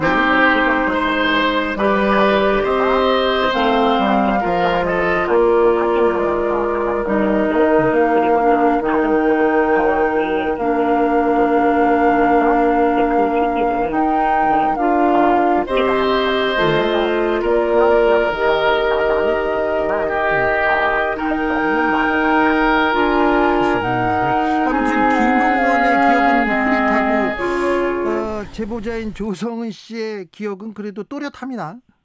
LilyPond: <<
  \new Staff \with { instrumentName = "flute" } { \time 4/4 \tempo 4 = 68 c''2 d''4 dis''4 | f''4. dis''8 d''2 | dis''4 f''4 g''2 | f''2.~ f''8. g''16~ |
g''8. f''4 dis''2 d''16~ | d''8. dis''2.~ dis''16 | g''2 gis''4 fis''4 | gis''8 fis''8 f''4 dis''4 cis''4 | }
  \new Staff \with { instrumentName = "oboe" } { \time 4/4 g'4 c''4 b'4 c''4~ | c''4 ais'8 a'8 ais'2~ | ais'1~ | ais'1~ |
ais'4.~ ais'16 c''2 ais'16~ | ais'2~ ais'8. g'4~ g'16 | ais'1 | gis'1 | }
  \new Staff \with { instrumentName = "clarinet" } { \time 4/4 dis'2 g'2 | c'4 f'2. | dis'4. d'8 dis'2 | d'2.~ d'8. dis'16~ |
dis'8. f'4 g'4 f'4~ f'16~ | f'8. g'2.~ g'16 | dis'2 f'4 dis'4~ | dis'4 cis'4 c'4 f'4 | }
  \new Staff \with { instrumentName = "bassoon" } { \time 4/4 c'4 gis4 g4 c'4 | a8 g8 f4 ais4 gis4 | g8 dis8 ais4 dis2 | ais2.~ ais8. dis'16~ |
dis'8. d'4 c'4 a4 ais16~ | ais8. dis2.~ dis16~ | dis4 dis'4 d'4 dis'4 | c'4 cis'4 gis4 cis4 | }
>>